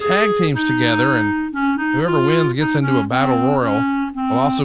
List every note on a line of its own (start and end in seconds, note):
0.00 0.51 G#4
0.52 1.52 D#4
1.52 1.76 C#4
1.76 2.02 D#4
2.03 2.55 F4
2.58 2.80 D#4
2.80 3.05 C#4
3.09 3.60 C4
3.60 4.11 C#4
4.13 4.64 C4